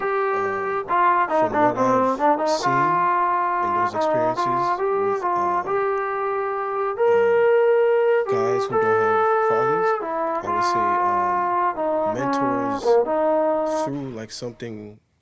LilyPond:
\new Staff \with { instrumentName = "trombone" } { \time 4/4 \tempo 4 = 138 g'2 f'4 dis'8 d'8 | c'4 d'8 dis'8 f'2~ | f'4 dis'4 f'4 g'4 | f'4 g'2. |
ais'2. g'4 | a'2. e'4 | f'2. dis'4 | cis'4. ais8 dis'2 | }